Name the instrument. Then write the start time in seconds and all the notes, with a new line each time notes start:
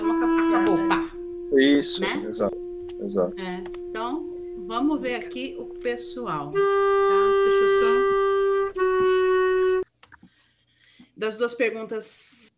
clarinet
0.00 E4
1.07 F4
6.52 G4
8.75 F#4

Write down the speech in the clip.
Vamos Acabou, É. pá. Isso, Né? exato. Exato. É. Então, vamos ver aqui o pessoal, tá? Deixa eu só. Das duas perguntas.